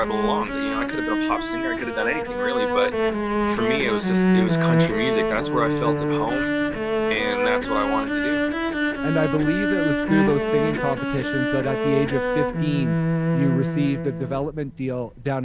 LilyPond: \new Staff \with { instrumentName = "cello" } { \time 4/4 \tempo 4 = 134 gis4 cis'4 dis'4 e'4 | ais4 b4. a8 gis4 | a8 gis8 fis4 e4 a4 | d2 d'4 a4 |
b4 cis'4 d'4 e'8 d'8 | cis'4 d'4. g8 a4 | b8 cis'8 d'4 a4 b4 | e1 | }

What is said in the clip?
I belonged. You know, I could have been a pop singer. I could have done anything really, but for me, it was just it was country music. That's where I felt at home, and that's what I wanted to do. And I believe it was through those singing competitions that at the age of 15, you received a development deal down